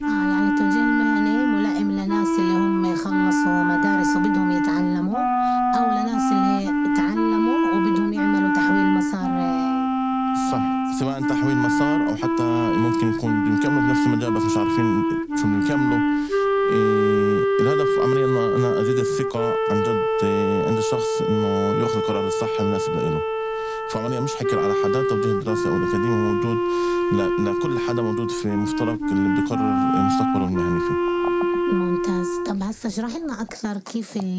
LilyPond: \new Staff \with { instrumentName = "clarinet" } { \time 4/4 \tempo 4 = 59 d'2 e'4 d'4~ | d'4 b4 c'8 d'8 e'4 | d'4 c'2 d'4 | e'4 d'4 e'4 d'4 |
g'2. a'4~ | a'1 | g'4 f'2. | dis'8 d'8 c'4 f'2 | }